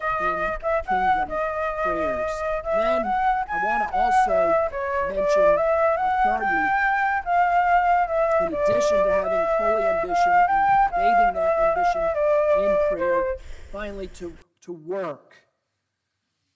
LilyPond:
\new Staff \with { instrumentName = "flute" } { \time 4/4 \tempo 4 = 143 dis''4. e''8 fis''4 dis''4~ | dis''2~ dis''16 e''4 fis''8.~ | fis''16 gis''4 fis''4 e''4 cis''8.~ | cis''16 d''4 e''4 fis''4 g''8.~ |
g''4~ g''16 f''2 e''8.~ | e''16 d''4.~ d''16 e''2 | f''4 g''4 f''4 e''4 | f''8 e''8 d''2 c''4 | }